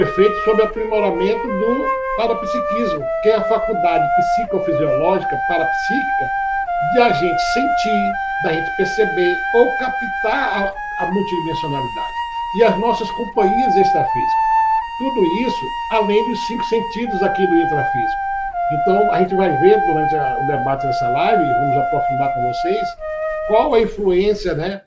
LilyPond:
\new Staff \with { instrumentName = "flute" } { \time 4/4 \tempo 4 = 81 dis''4 ais'4 c''4 d''4 | e''4 f''4 d''4 g''4~ | g''4 f''2 g''4~ | g''2~ g''8 gis''8 ais''4~ |
ais''2 g''4 a''4 | ais''2. g''4~ | g''4 f''4 g''2 | f''2. dis''4 | }